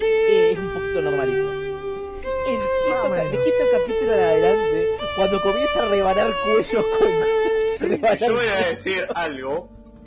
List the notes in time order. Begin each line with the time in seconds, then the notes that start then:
0.00 A4
0.55 G4
2.23 C5
3.32 B4
3.88 A4
4.98 D5
6.08 C#5
6.68 A4